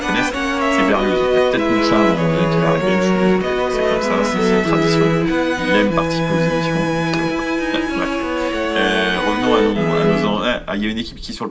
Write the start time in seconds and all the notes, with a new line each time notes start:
0.00 B3 D4 B4 F#5
0.15 G5
0.31 A#3 C#4 C#5 F#5
0.60 E5
0.94 B3 F#4 B4 D#5
1.53 G#3 E4 E5
2.16 E3 G#4 C#5
2.79 F#3 F#4 A#4
3.40 B3 B4 D#5
3.72 A3
4.00 G#3 B3 E5
4.32 F#3 A4
4.64 E3 E4 G#4
5.27 B3 B4 F#5
5.57 D#4
5.89 E3 E4 G#5
7.29 E4
7.58 D#4
7.88 C#4 C#5
8.21 B3
8.52 A3 F#5
9.15 B3 D#4 B4
9.45 A4
9.75 E3 B3 G#4 E5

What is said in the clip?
connaissent, c'est Berlioz. Il y a peut-être mon chat à un moment donné qui va arriver, je suis désolé, c'est comme ça, c'est tradition. Il aime participer aux émissions, donc euh, voilà. Ah, bref. Euh, revenons à nos, à nos ah, il y a une équipe qui sur le